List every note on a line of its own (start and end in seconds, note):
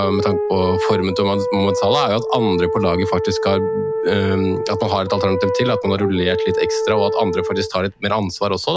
0.00 0.52 G#4
0.52 1.05 A4
1.07 2.13 B4
2.15 5.04 A4
5.04 5.84 B4
5.84 5.97 A4
6.00 6.13 G4
6.14 7.73 A4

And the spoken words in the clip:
med tanke på formen til Mohammed Salah, er jo at andre på laget faktisk har um, At man har et alternativ til, at man har rullert litt ekstra, og at andre faktisk tar litt mer ansvar også,